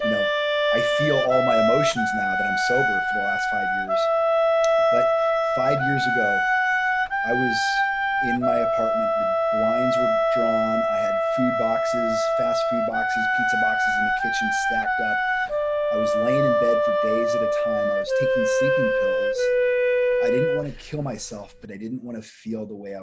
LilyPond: \new Staff \with { instrumentName = "clarinet" } { \time 4/4 \tempo 4 = 93 d''2 e''4 fis''4~ | fis''2 e''2~ | e''4 fis''2 g''4~ | g''4 e''2.~ |
e''1 | fis''2 g''4 fis''4 | d''1 | c''2 b'2 | }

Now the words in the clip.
you know, I feel all my emotions now that I'm sober for the last five years. But five years ago, I was in my apartment. The blinds were drawn. I had food boxes, fast food boxes, pizza boxes in the kitchen stacked up. I was laying in bed for days at a time. I was taking sleeping pills. I didn't want to kill myself, but I didn't want to feel the way I